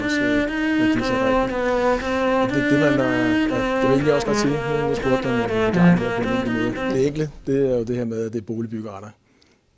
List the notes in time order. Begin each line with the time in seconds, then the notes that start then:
0.00 D4
0.48 D#4
0.99 C4
1.49 B3
2.00 C4
2.49 D4
2.99 D#4
3.49 C4
4.01 A#3
4.25 G#3
4.47 A#3
5.02 C4
5.23 A#3
5.48 A3
5.73 F3
5.97 A#3
6.24 C4
6.46 D#4
6.75 C4